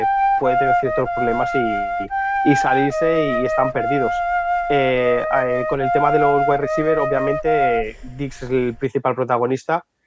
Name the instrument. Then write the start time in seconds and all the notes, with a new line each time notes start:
flute
0.00 G5
0.43 F5
0.83 D#5
1.04 F5
2.09 G5
2.89 D#5
3.73 F5
4.93 D#5
5.78 F5
6.60 D#5
7.44 F5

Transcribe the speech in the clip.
puede tener ciertos problemas y, salirse y, están perdidos. con el tema de los wide receiver, obviamente Dix es el principal protagonista